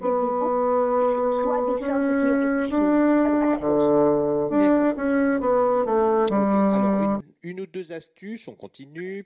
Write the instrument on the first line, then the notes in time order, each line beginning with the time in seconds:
bassoon
0.00 B3
1.79 C#4
2.69 D4
3.60 D3
4.49 D4
4.96 C#4
5.40 B3
5.85 A3
6.29 G3